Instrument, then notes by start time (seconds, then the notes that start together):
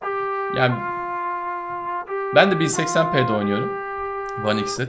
trombone
0.02 G4
0.69 F4
2.06 G4
2.73 F4
3.40 G4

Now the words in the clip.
Yani ben de 1080p'de oynuyorum. One X'te.